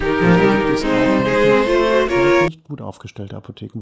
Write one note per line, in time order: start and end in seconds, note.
0.00 0.20 D#3
0.00 0.81 D#4
0.00 0.81 G4
0.00 0.83 A#4
0.20 0.39 F3
0.39 0.60 G3
0.62 0.80 D#3
0.80 1.01 G#3
0.80 1.23 C4
0.80 1.23 D#4
0.80 2.08 C5
1.05 1.26 G3
1.24 1.66 G#3
1.24 1.45 D#4
1.24 1.66 G#4
1.47 1.66 C4
1.66 2.07 A3
1.66 1.86 F4
1.66 2.08 C5
1.88 2.08 F#4
2.07 2.48 A#3
2.07 2.48 F4
2.07 2.48 A#4
2.07 2.48 C#5